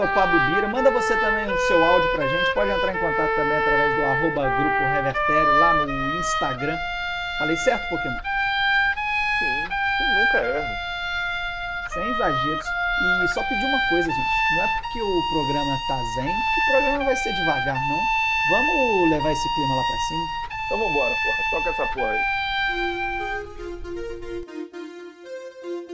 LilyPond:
\new Staff \with { instrumentName = "oboe" } { \time 4/4 \tempo 4 = 82 g'4 a'4 b'4 c''8 b'8 | a'2 g'4 d''4 | dis''4 f''2~ f''16 g''8.~ | g''16 gis''4 g''4 f''4.~ f''16~ |
f''16 dis''4 f''4 g''4 a''8.~ | a''16 ais''2 a''4 g''8.~ | g''16 a''2 ais''4.~ ais''16 | a''2 g''2 | }